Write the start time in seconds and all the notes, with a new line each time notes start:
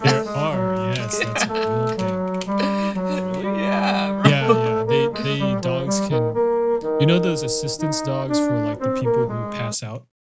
0.00 A3
0.24 G#3
0.51 F#3
0.97 G#3
1.48 A3
1.96 F#3
2.45 G3
2.94 F#3
3.41 G3
4.39 A3
4.86 A#3
5.12 G#3
5.39 G3
5.61 F3
5.85 G3
6.09 D#3
6.33 A#3
6.81 D#3
7.78 D#4
8.27 D4
8.80 C4
9.03 A#3
9.27 G#3